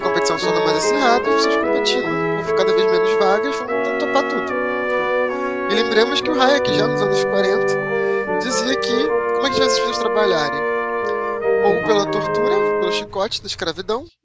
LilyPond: <<
  \new Staff \with { instrumentName = "trumpet" } { \time 4/4 \tempo 4 = 147 cis''2 c''4 cis''8 d''8 | e''2 cis''2~ | cis''4 e''2 d''4~ | d''4 cis''2~ cis''16 d''8.~ |
d''1~ | d''2.~ d''16 c''8.~ | c''16 d''2.~ d''8. | dis''4. cis''8 c''2 | }
  \new Staff \with { instrumentName = "horn" } { \time 4/4 gis'4 a'4 gis'8 fis'8 e'4~ | e'8 fis'8 gis'4 a'2~ | a'4 fis'2.~ | fis'1~ |
fis'4~ fis'16 g'2~ g'8.~ | g'16 a'8 c''8 ais'2 c''8.~ | c''16 ais'2.~ ais'8.~ | ais'4 gis'8 g'8 gis'2 | }
  \new Staff \with { instrumentName = "trombone" } { \time 4/4 e'4 dis'2 cis'4 | b4 e'2.~ | e'4 cis'2. | b4 cis'2~ cis'16 b8.~ |
b2.~ b16 ais8.~ | ais16 d'8 a'8 g'4 f'4.~ f'16~ | f'1 | ais4 dis'2. | }
  \new Staff \with { instrumentName = "tuba" } { \time 4/4 cis'4 fis4 gis4 a4 | gis4 e4 a2~ | a4 ais2 b4~ | b2 ais4~ ais16 b8.~ |
b16 d4 g2~ g8.~ | g16 fis4 g8 a8 ais4 a8.~ | a16 ais2~ ais8. gis4 | g8 f8 dis4 gis2 | }
>>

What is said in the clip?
competição se torna mais acirrada, as pessoas competindo por cada vez menos vagas vão topar tudo. Né? E lembremos que o Hayek, já nos anos 40, dizia que como é que as pessoas trabalharem? Ou pela tortura, pelo chicote da escravidão,